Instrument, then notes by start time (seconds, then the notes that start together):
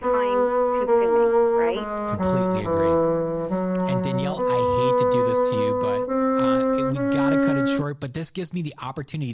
bassoon
0.01 B3
0.86 A#3
1.74 G#3
2.17 F#3
2.63 E3
3.49 F#3
4.35 B3
6.06 C4
6.93 C#4